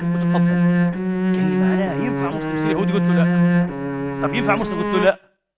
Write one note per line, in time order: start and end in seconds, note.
0.00 0.92 F3
0.94 1.85 F#3
1.85 2.30 C#3
2.30 2.77 D#3
2.77 3.68 F3
3.68 4.60 C#3
4.62 5.08 G#3